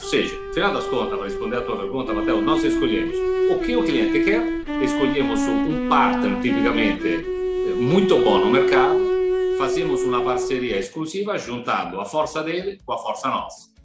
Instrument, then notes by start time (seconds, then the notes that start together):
viola
0.02 G4
2.07 E4
3.10 F#4
3.60 E4
4.67 D4
5.18 C#4
5.70 B3
6.47 C#4
6.72 D4
6.98 E4
7.22 F#4